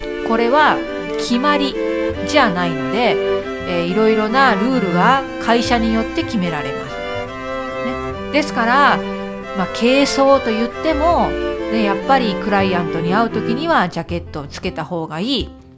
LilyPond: <<
  \new Staff \with { instrumentName = "violin" } { \time 4/4 \tempo 4 = 140 d''1 | c''4 d''4 e''4 d''4 | e''4 f''4 e''4 f''4 | g''2. e''4 |
f''4 e''2 d''4~ | d''2 e''4 f''4 | g''4 e''4 d''4 c''4 | d''8 c''8 b'4 a'4 g'4 | }
  \new Staff \with { instrumentName = "violin" } { \time 4/4 a'2 g'8 a'8 b'4 | a'4 g'2.~ | g'4 a'4 ais'4 c''4~ | c''1 |
d''4 c''2 b'4~ | b'2 c''2 | d''4 c''4 a'2~ | a'4. g'4 fis'8 e'4 | }
  \new Staff \with { instrumentName = "viola" } { \time 4/4 f'4. e'8 d'4 g'4 | e'4 d'4 c'4 g4 | c'2 g'4 a'4 | e'2. a'4 |
g'1~ | g'2. a'4 | g'2 f'4 e'4 | d'2~ d'8 c'8 b4 | }
  \new Staff \with { instrumentName = "cello" } { \time 4/4 d'4. c'8 b8 a8 g4 | a4 b4 c'4 b4 | c'4 a4 g4 f4 | c'1 |
b4 c'4 c4 g4~ | g2 c'8 b8 a4 | b4 c'4 d'4 a8 g8 | fis4 g4 d4 e4 | }
>>